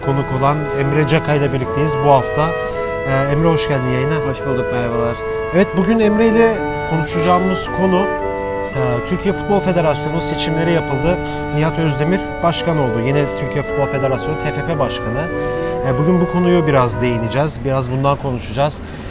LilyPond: <<
  \new Staff \with { instrumentName = "trumpet" } { \time 4/4 \tempo 4 = 110 b'2. cis''4 | dis''4 e''4 cis''2 | b'4 cis''2 d''4 | fis''4 e''4 d''4 e''4~ |
e''4 fis''2.~ | fis''1 | e''2 fis''4 d''4~ | d''4 cis''2 b'4 | }
  \new Staff \with { instrumentName = "horn" } { \time 4/4 gis'2. a'4 | b'2 a'2 | b'4 a'2.~ | a'4. g'8 fis'4 b'4 |
a'1~ | a'2. b'4~ | b'4 a'8 g'8 fis'2~ | fis'1 | }
  \new Staff \with { instrumentName = "trombone" } { \time 4/4 e'1 | fis'4 e'2.~ | e'2. a4 | d'4 cis'4 d'2 |
cis'4 d'2.~ | d'1~ | d'4 cis'2. | b2 ais4 dis'4 | }
  \new Staff \with { instrumentName = "tuba" } { \time 4/4 e8 fis8 gis8 e4. a4~ | a4 gis4 a2 | gis4 a4. g8 f8 e8 | d4 a4 b8 a8 g4 |
a4 d2.~ | d2 d'8 cis'8 b8 a8 | g4 a4 ais4 b4 | d8 e8 fis2 b,4 | }
>>